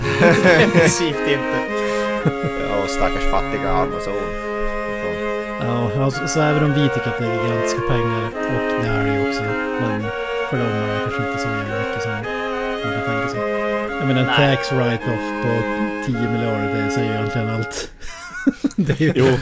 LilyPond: <<
  \new Staff \with { instrumentName = "trumpet" } { \time 4/4 \tempo 4 = 108 cis''2 dis''2 | f''2. dis''4~ | dis''2. f''4 | fis''4 f''8 dis''8 cis''4 dis''4 |
f''4. fis''16 gis''16 fis''2 | f''4 fis''4 gis''8 fis''8 f''4 | dis''4 f''4 g''4 gis''4~ | gis''4 f''2. | }
  \new Staff \with { instrumentName = "violin" } { \time 4/4 gis'4 ais'4 gis'8 ais'8 c''4 | cis''2. c''4~ | c''2. cis''4~ | cis''4 c''4 ais'4 gis'4~ |
gis'2 cis''4 dis''4 | cis''2 dis''4. cis''8 | c''4 cis''2 c''4~ | c''4 gis'2. | }
  \new Staff \with { instrumentName = "clarinet" } { \time 4/4 f'2 dis'4 gis'4~ | gis'1~ | gis'1 | ais'4 f'2 dis'4 |
cis'4 dis'4 ais'4 gis'4~ | gis'4 ais'4 gis'2~ | gis'2 ais'4 dis'4~ | dis'4 cis'2. | }
  \new Staff \with { instrumentName = "cello" } { \time 4/4 cis'8 c'8 ais4 c'4 gis4 | cis'2 cis4 gis4~ | gis2. cis'8 c'8 | ais4 a4 ais4 c'4 |
cis'4 c'4 ais4 c'4 | cis'4 c'8 ais8 c'4 cis'4 | gis4 cis'4 ais4 gis4~ | gis4 cis'2. | }
>>